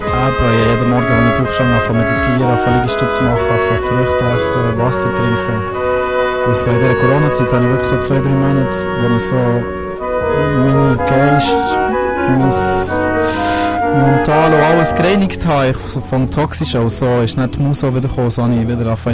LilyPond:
<<
  \new Staff \with { instrumentName = "flute" } { \time 4/4 \tempo 4 = 126 dis''2 e''4 dis''4 | e''4 fis''4 e''2 | dis''4 cis''2. | dis''2 cis''4 dis''4~ |
dis''4 cis''2.~ | cis''4 dis''2 f''4 | fis''4 gis''4 fis''4 dis''4 | f''2 dis''2 | }
  \new Staff \with { instrumentName = "oboe" } { \time 4/4 c''2 cis''4 c''4 | cis''4 ais'4 b'4 cis''4 | b'2 ais'2 | b'2 cis''4. b'16 ais'16 |
b'4 ais'2.~ | ais'4 b'4. ais'8 gis'4 | ais'4 b'4 ais'4 fis'4 | b'4 ais'8 gis'8 g'2 | }
  \new Staff \with { instrumentName = "clarinet" } { \time 4/4 gis'1~ | gis'4 fis'4 gis'4 fis'4~ | fis'4 gis'4 fis'2~ | fis'1~ |
fis'1~ | fis'4. gis'4. cis'4~ | cis'8 fis'4 f'8 fis'4 dis'4~ | dis'4 d'4 ais2 | }
  \new Staff \with { instrumentName = "bassoon" } { \time 4/4 gis2 cis'4 gis4 | cis'4 dis'4 gis4 ais4 | b4 e4 fis2 | b2 ais4 b4 |
b,4 fis2.~ | fis4 b8 ais8 gis8 ais8 b8 cis'8 | ais8 dis'8 b8 cis'8 fis4 b8 ais8 | gis4 ais4 dis2 | }
>>